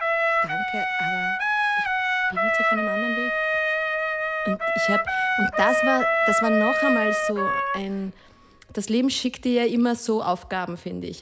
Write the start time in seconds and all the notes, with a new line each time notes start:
0.00 E5
0.48 F#5
1.39 G#5
1.85 F#5
2.35 E5
2.76 D#5
4.59 E5
5.05 F#5
5.53 D#5
5.99 E5
6.43 D#5
7.36 C#5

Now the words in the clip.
danke, aber ich bin jetzt auf einem anderen Weg. Und ich habe, und das war, das war noch einmal so ein, das Leben schickt dir ja immer so Aufgaben, finde ich.